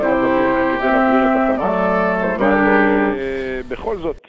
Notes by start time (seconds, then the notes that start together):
0.00 C3 E4 G4 C5
0.79 C4 E5
1.56 F#3 A4 D5
1.63 A3
2.21 C5
2.36 G3 D4 G4 A#4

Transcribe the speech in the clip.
הבתים שלהם כדי להחזיר את החמאס, אבל uh, בכל זאת